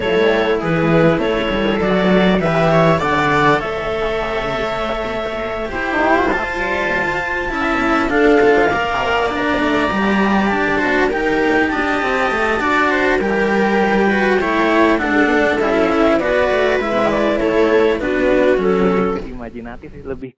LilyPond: <<
  \new Staff \with { instrumentName = "clarinet" } { \time 4/4 \tempo 4 = 100 cis''4 b'4 cis''4 d''4 | e''4 fis''4 e''2~ | e''4. g''4 a''4.~ | a''4. f''2 ais''8~ |
ais''4. a''4 g''4 a''8~ | a''2 g''2~ | g''4 fis''4 e''4 d''4 | e''8 d''8 cis''4 b'4 a'4 | }
  \new Staff \with { instrumentName = "viola" } { \time 4/4 a'4 gis'4 a'2 | b'8 cis''8 d''4 cis''2~ | cis''4. c''2~ c''8~ | c''8 e''4 a'4 d''4.~ |
d''2 c''8 ais'4 dis''8~ | dis''4 d''8 c''8 ais'4. b'8 | cis''4 a'2 b'4~ | b'4 a'4 fis'2 | }
  \new Staff \with { instrumentName = "cello" } { \time 4/4 e'2. fis'4 | g'4 a'2.~ | a'4. g'4 f'4.~ | f'8 e'4 d'8 f'8 ais'4 d'8~ |
d'8 g'4. fis'8 g'4.~ | g'4 fis'4 g'4. fis'8 | e'4 d'4 e'4 fis'4 | e'2 d'4 cis'4 | }
  \new Staff \with { instrumentName = "cello" } { \time 4/4 a4 e4 a8 g8 fis4 | e4 d4 a2~ | a4. e'4 f'4.~ | f'8 cis'4 d'4 ais4. |
a8 g4 d'4 dis'4 d'8 | c'8 a8 d'4 g2 | a4 d'4 cis'4 b8 a8 | gis4 a4 b4 fis4 | }
>>